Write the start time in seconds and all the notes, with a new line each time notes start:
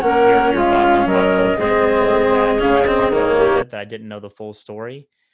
0.00 A#3 C#4 A#4 F#5
0.53 G#3 F4 F5
1.05 F#3 A#4 D#5
1.57 G#3 C4 G#4
2.59 C#3 C#4 F5
2.85 C4 D#5
3.09 D#3 A#3 C#5
3.37 G4